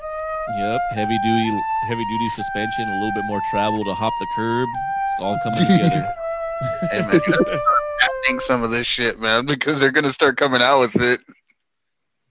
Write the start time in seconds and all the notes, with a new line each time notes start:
0.00 D#5
0.46 F5
0.95 G5
1.42 A5
1.89 A#5
2.37 G5
3.30 A5
3.80 A#5
4.74 G5
5.21 F5
6.15 E5
7.07 D5
8.04 C5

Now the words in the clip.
yep, heavy duty heavy duty suspension, a little bit more travel to hop the curb. It's all coming together. Hey man, you gotta start some of this shit, man, because they're gonna start coming out with it.